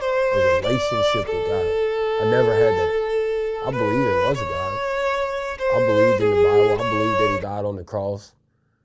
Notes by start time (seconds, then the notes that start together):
0.00 C5
0.63 D5
1.26 A4
3.72 B4
4.34 C#5
5.58 C5
6.19 G#4
6.78 C#5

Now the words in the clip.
a relationship with God. I never had that. I believe there was a God. I believed in the Bible. I believed that He died on the cross,